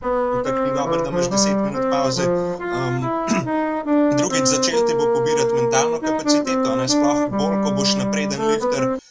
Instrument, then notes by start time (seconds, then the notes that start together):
bassoon
0.02 B3
0.44 C4
0.84 E3
1.11 F3
1.29 G3
1.72 C4
2.14 F3
2.58 F4
3.01 E4
3.45 D#4
3.85 D4
4.29 C4
4.71 A#3
6.01 D#4
6.24 D4
6.44 C4
6.87 D4
7.30 G3
8.36 A3
8.59 B3
8.76 C4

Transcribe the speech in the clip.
je tako ni dobro, da imaš deset minut pauze. Um, drugič, začel ti bo pobirati mentalno kapaciteto, ne sploh bolj, ko boš napreden lifter,